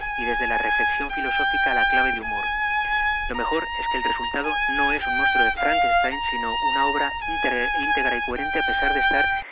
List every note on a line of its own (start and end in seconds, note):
0.00 1.09 G#5
1.09 2.20 G5
2.22 3.33 G#5
3.33 4.43 A#5
4.43 4.99 G#5
5.00 5.56 G5
5.56 6.11 F5
6.11 7.21 A#5
7.21 8.32 G#5
8.35 9.42 G5